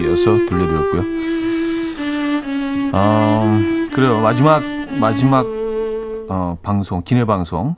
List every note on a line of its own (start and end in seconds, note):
0.00 0.49 F4
0.51 0.97 G4
0.97 1.95 E4
1.97 2.42 D4
2.42 2.91 C#4
2.95 3.40 D4
3.40 3.88 E4
3.90 4.87 D4
4.87 5.34 C#4
5.34 6.31 A3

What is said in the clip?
이어서 들려드렸고요. 어, 그래요. 마지막, 마지막, 어, 방송, 기내 방송,